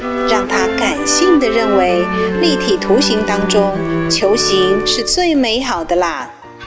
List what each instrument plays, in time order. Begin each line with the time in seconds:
0.00 cello B3, viola B3 G4, oboe E5
0.47 cello A3, viola C4 A4, oboe F5
0.93 cello B3, viola D4 G4, oboe D5
1.39 viola C4, cello C4, oboe E5
1.84 cello F#3, viola A3 A4, oboe D5
2.30 viola D4, oboe C5
2.76 cello G3, viola G4, oboe B4
3.27 cello F#3
3.72 cello E3, viola E4, oboe C#5
4.19 cello D3, viola A3 F#4, oboe D5